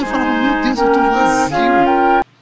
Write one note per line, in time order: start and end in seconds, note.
0.00 0.75 G#3
0.00 0.74 C5
0.00 0.73 G#5
0.07 0.75 D#4
0.75 1.11 A#3
0.75 1.12 C#4
0.75 1.49 A#4
0.75 1.49 G5
1.12 1.49 C4
1.12 1.49 D#4
1.50 2.22 C#4
1.50 2.22 F4
1.50 1.86 G#4
1.50 1.85 F5
1.85 2.22 A#4
1.85 2.22 G5